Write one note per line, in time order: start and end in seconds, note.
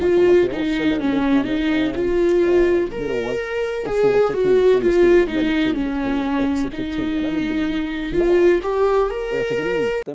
0.00 0.48 F4
0.52 1.00 D#4
1.00 1.44 C#4
1.44 1.91 D#4
1.95 2.90 F4
2.91 3.85 A#4
3.85 4.33 G#4
4.33 4.81 F#4
4.81 5.27 F4
5.27 5.73 D#4
5.73 6.68 C#4
6.72 8.13 D#4
8.13 8.60 F4
8.62 9.10 G4
9.10 10.03 A#4